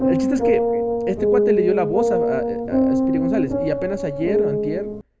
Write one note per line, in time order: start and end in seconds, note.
0.00 0.38 C4
0.39 1.16 A#3
1.17 1.93 G#3
1.93 2.70 A#3
2.71 3.48 C4
3.50 4.25 C#4
4.25 5.01 G#3